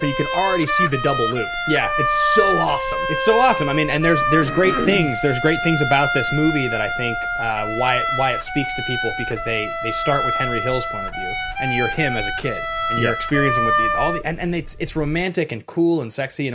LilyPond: \new Staff \with { instrumentName = "oboe" } { \time 4/4 \tempo 4 = 135 c''4. d''8 dis''4 f''4 | d''2 c''2~ | c''4 d''4 dis''4 f''4~ | f''1~ |
f''4 e''2 fis''4~ | fis''4 e''2.~ | e''4 fis''4 g''4 fis''4 | e''2 d''2 | }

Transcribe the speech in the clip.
for you can already see the double loop. Yeah. it's so awesome. It's so awesome. I mean, and there's there's great things. There's great things about this movie that I think uh, why it, why it speaks to people because they they start with Henry Hill's point of view, and you're him as a kid, and you're Yeah. experiencing with the all the and, and it's it's romantic and cool and sexy in